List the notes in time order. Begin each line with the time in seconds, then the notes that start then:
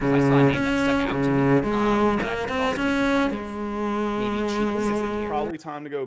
0.00 C#3
0.53 C#4
1.10 C#3
1.63 G#3
2.22 A#3
2.48 C4
2.76 C#4
3.30 G#3